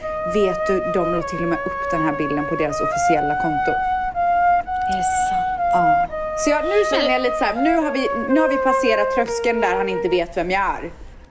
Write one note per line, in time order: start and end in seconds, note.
0.00 1.20 D#5
1.20 2.66 C#5
2.68 2.91 D#5
2.91 3.15 F5
3.15 4.12 F#5
4.13 4.62 F5
4.65 5.57 F#5
5.57 6.06 F5
6.09 7.54 D#5
7.54 7.79 F5
7.79 8.28 C#5
8.28 9.25 C5
9.25 10.23 A#4